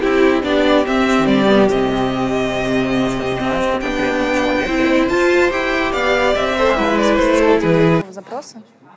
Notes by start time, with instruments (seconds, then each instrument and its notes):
0.00 cello C4, viola E4, violin E4 G4
0.42 cello B3, viola D4, violin G4 D5
0.86 viola C4, cello C4, violin E5
1.26 cello G3, violin D5
1.46 viola B3
1.69 cello C3, viola C4, violin D#5
3.39 cello C4
3.80 cello B3, viola D4, violin G5
4.65 cello C4, viola E4, violin C5
5.08 cello F4, viola F4, violin A5
5.50 cello E4, viola G4, violin G5
5.91 cello B3, violin D5 F5
6.35 cello C4, violin E5
6.57 viola A4, violin C5
6.75 cello G#3, viola E4, violin B4
6.97 violin D5
7.15 cello A3, violin C5
7.40 violin A4
7.60 cello E3, violin G#4 B4